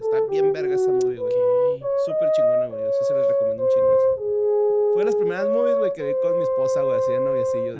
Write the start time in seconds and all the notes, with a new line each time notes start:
0.00 A4
0.28 G4
0.54 F#4
1.17 B4
1.81 C#5
2.08 D#5
2.69 C#5
3.57 C5
4.17 G#4
5.34 C#5
5.98 C5